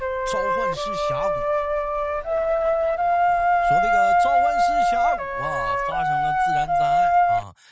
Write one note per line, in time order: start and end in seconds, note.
0.00 0.74 C5
0.75 2.23 D5
2.23 2.97 E5
2.97 5.18 F5
5.18 5.91 C#5
5.91 6.65 F#5
6.67 7.41 F5